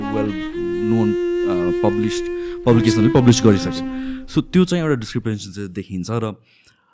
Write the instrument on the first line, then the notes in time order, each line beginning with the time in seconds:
viola
0.00 C#4
0.28 D#4
0.52 F4
2.69 E4
3.17 C4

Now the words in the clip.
वेल नोन पब्लिस पब्लिकेसनले पब्लिस गरिसक्यो. सो त्यो चाहिँ एउटा डिस्क्रिपेन्सी चाहिँ देखिन्छ र